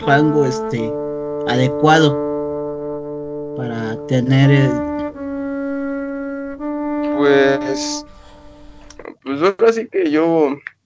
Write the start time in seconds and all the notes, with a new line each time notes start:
0.00 A3
0.73 D3
4.39 D4
5.13 C#4
6.58 D4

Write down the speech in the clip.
rango este adecuado para tener pues, pues ahora sí que yo